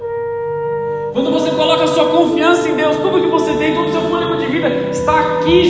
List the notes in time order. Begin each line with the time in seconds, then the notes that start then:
0.00 A#4
1.15 B4
2.28 A4
4.55 B4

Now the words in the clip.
Quando você coloca sua confiança em Deus, tudo que você tem, todo o seu fôlego de vida, está aqui,